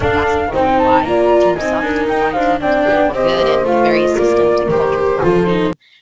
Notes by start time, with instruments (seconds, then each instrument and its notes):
0.00 viola D4, double bass D4, horn A4, flute F5
0.52 double bass C4, viola D#4, horn C5, flute G5
0.78 flute A5
1.03 double bass A#3, viola F4, horn D5, flute A#5
1.54 double bass C4, viola D#4, horn D#5, flute G#5
1.81 double bass D4, horn A#4
2.08 double bass D#4, flute G5
2.32 double bass D4, horn C5, flute F5
2.60 double bass C4, viola D4, horn D5, flute G5
2.89 double bass B3
3.12 double bass C4, viola G4, horn C5, flute D#5
3.39 double bass A#3
3.64 double bass A3, viola F4, flute F5
3.91 flute D#5
4.18 double bass A#3, horn A#4, flute D5
4.68 double bass D#3, viola G4, flute C5
5.21 double bass F3, viola F4, horn A4
5.46 viola D#4